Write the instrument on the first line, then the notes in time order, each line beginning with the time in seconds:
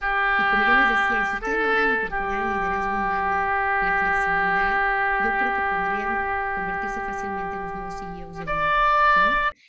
oboe
0.01 G4
1.41 A4
2.10 G4
8.46 D5